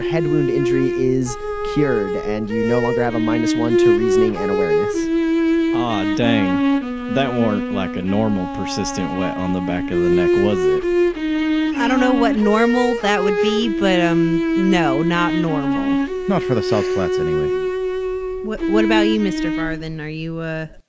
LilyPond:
\new Staff \with { instrumentName = "viola" } { \time 4/4 \tempo 4 = 97 f'2 gis'2 | ais'4 dis'4 f'8 fis'8 gis'4 | e'4. dis'8 cis'4 b4~ | b4 cis'2. |
f'4 fis'8 f'8 dis'4 cis'4 | ais'4 gis'4 e'2~ | e'8 dis'8 cis'4 fis'2~ | fis'2 e'4 dis'4 | }